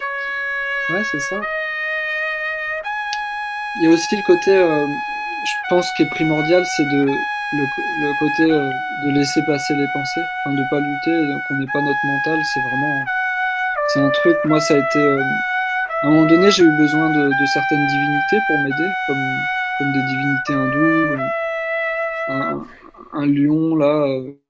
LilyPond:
\new Staff \with { instrumentName = "trumpet" } { \time 4/4 \tempo 4 = 85 cis''2 dis''2 | gis''1 | fis''2 gis''2 | fis''1~ |
fis''8 gis''2 fis''4 d''8~ | d''8 e''4 fis''4 e''4 fis''8~ | fis''8 g''2 fis''4.~ | fis''4 d''4 e''2 | }